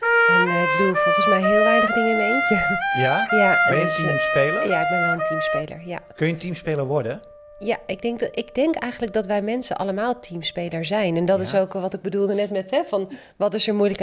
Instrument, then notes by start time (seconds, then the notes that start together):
trumpet
0.02 A#4
0.46 C5
0.94 D5
1.41 D#5
1.87 F5
2.80 G5
3.28 F5
3.73 D#5
4.69 F5
5.18 D#5
5.62 D5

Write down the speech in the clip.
en eh, ik doe volgens mij heel weinig dingen in mijn eentje. Ja? ja, Ben je dus, een eh, teamspeler? ja, ik ben wel een teamspeler, ja. Kun je een teamspeler worden? Ja, ik denk, dat, ik denk eigenlijk dat wij mensen allemaal teamspeler zijn. En dat is ook wat ik bedoelde net met, hè, van wat is er moeilijk